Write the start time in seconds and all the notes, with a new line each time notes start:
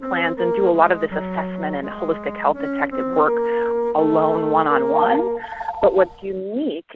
0.00 C4
0.36 A#3
0.72 G#3
1.09 F#3
1.81 G#3
2.52 C#4
2.90 C4
3.25 A#3
3.95 A3
4.67 A#3